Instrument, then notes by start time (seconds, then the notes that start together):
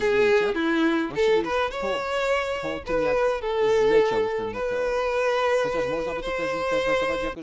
violin
0.00 G#4
0.54 E4
1.15 A4
1.44 B4
1.71 C#5
2.86 B4
3.41 A4
4.53 B4
6.21 C5